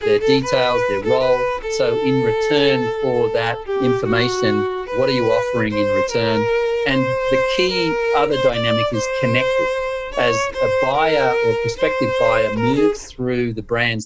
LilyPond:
\new Staff \with { instrumentName = "violin" } { \time 4/4 \tempo 4 = 148 gis'8 a'8 b'4. a'8 b'4 | a'1~ | a'4 g'4 fis'2 | b'2 c''4 ais'4~ |
ais'4 c''2 ais'4~ | ais'8 c''8 d''4 c''2~ | c''4 cis''4 c''4 ais'4~ | ais'4 c''2 ais'8 gis'8 | }